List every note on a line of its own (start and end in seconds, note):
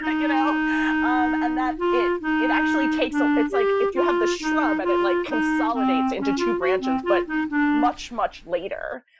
0.00 1.76 D#4
1.77 2.20 F4
2.20 3.08 D#4
3.09 3.50 D4
3.50 3.93 G4
3.93 4.37 F4
4.40 4.81 D#4
4.81 5.25 F4
5.27 5.71 D#4
5.71 6.15 C4
6.18 6.37 C#4
6.37 6.59 F4
6.59 6.79 F#4
6.79 7.01 C4
7.03 7.25 F4
7.25 7.47 D#4
7.47 7.92 D4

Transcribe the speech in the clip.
you know, um, and that it it actually takes. It's like if you have the shrub and it like consolidates into two branches, but much much later.